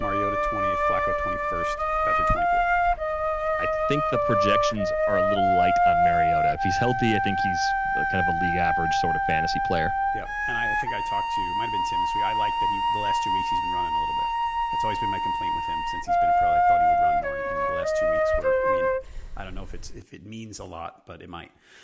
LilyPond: \new Staff \with { instrumentName = "flute" } { \time 4/4 \tempo 4 = 101 d''2. dis''4 | f''4 dis''2 d''4 | dis''4 f''2 g''4~ | g''1~ |
g''4~ g''16 gis''4 ais''4.~ ais''16~ | ais''1~ | ais''2. f''4~ | f''4 cis''4 dis''4 c''4 | }